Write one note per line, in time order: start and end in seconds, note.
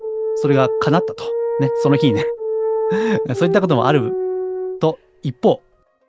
0.00 1.17 A4
1.17 2.37 A#4
2.37 3.28 A4
3.33 3.61 G4
3.61 4.82 F#4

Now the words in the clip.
それが叶ったと。ね、その日にね。そういったこともあると、一方、